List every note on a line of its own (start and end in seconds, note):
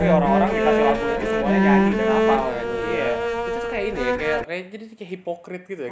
0.00 0.23 F3
0.25 0.47 G3
0.47 0.95 A3
0.95 1.19 A#3
1.23 1.45 A3
1.45 1.91 G3
1.91 2.39 A3
2.39 3.95 A#3
3.95 4.19 B3
4.20 4.44 A#3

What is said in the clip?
Eh orang-orang dikasih iya, lagu iya, itu iya. semuanya nyanyi dan hafal nyanyi gitu. ya. Itu tuh kayak ini ya, kayak kayak jadi kayak hipokrit gitu ya.